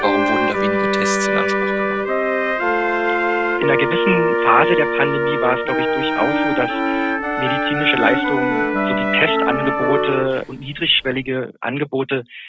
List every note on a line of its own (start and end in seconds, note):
0.00 0.53 D4
0.00 0.26 G4
0.00 0.53 C5
0.00 0.52 G5
0.28 0.52 F#4
0.52 2.06 G3
0.52 2.57 G4
0.52 2.05 B4
0.52 2.07 D5
2.05 2.57 C4
2.05 3.59 C5
2.05 2.59 D#5
2.57 3.60 A3
2.57 5.65 F4
2.57 3.62 F5
3.60 5.64 A#3
3.60 6.67 A#4
3.60 5.66 D5
5.64 6.15 D#3
5.64 6.70 D#4
5.64 7.20 G5
6.17 6.68 D4
6.68 7.19 C#4
6.68 7.18 E4
6.68 8.22 A4
7.18 9.23 D4
7.18 7.97 D4
7.18 7.45 F#5
7.45 7.71 G5
7.72 8.74 F#5
7.97 8.23 C#4
8.22 8.48 B3
8.22 9.25 B4
8.48 8.72 A3
8.72 9.23 G3
8.72 9.49 E5
9.25 9.74 A3
9.25 9.77 C#4
9.25 10.28 A4
9.49 10.26 D5
9.74 10.25 D3
9.74 10.29 F#4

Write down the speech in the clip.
Warum wurden da weniger Tests in Anspruch genommen? In einer gewissen Phase der Pandemie war es, glaube ich, durchaus so, dass medizinische Leistungen sowie Testangebote und niedrigschwellige Angebote